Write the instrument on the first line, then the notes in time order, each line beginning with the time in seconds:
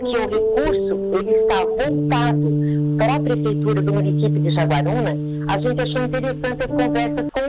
tuba
0.00 B3
0.33 A3
0.64 G3
1.25 A3
1.83 D3
6.69 D4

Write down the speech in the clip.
que o recurso ele está voltado para a prefeitura do município de Jaguaruna, a gente achou interessante as conversas com